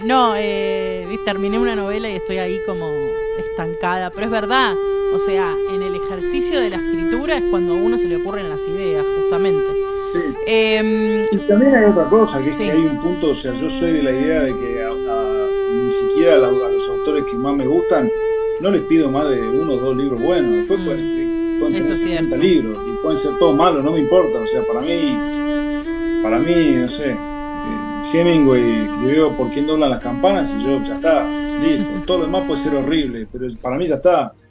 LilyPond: \new Staff \with { instrumentName = "viola" } { \time 4/4 \tempo 4 = 58 a'4 g'4 a'2 | g'2 f'8 e'8 f'4 | g'2 a'4 d'4~ | d'4 c'4 g'2~ |
g'4 a'4 g'4. f'8 | e'2 g'4 a'4 | d'4 e'4 d'2~ | d'4 cis'4 d'4 cis'4 | }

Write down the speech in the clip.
No, eh, terminé una novela y estoy ahí como estancada, pero es verdad. O sea, en el ejercicio de la escritura es cuando a uno se le ocurren las ideas, justamente. Sí. Eh, Y también hay otra cosa, que es que hay un punto, o sea, yo soy de la idea de que a- a- ni siquiera a, los autores que más me gustan, no les pido más de uno o dos libros buenos. Después Mm. pueden, escribir- pueden tener es 60 cierto. libros y pueden ser todos malos, no me importa. O sea, para mí, para mí, no sé, eh, Hemingway escribió por quién doblan las campanas y yo ya está, listo. Todo lo demás puede ser horrible, pero para mí ya está.